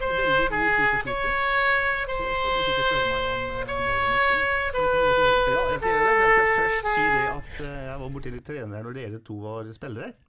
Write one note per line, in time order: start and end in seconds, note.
0.00 0.50 C5
0.50 1.03 G#4
1.06 2.07 C#5
2.07 3.65 C5
3.67 4.72 C#5
4.73 5.78 B4
5.81 6.83 A4
6.83 7.36 G#4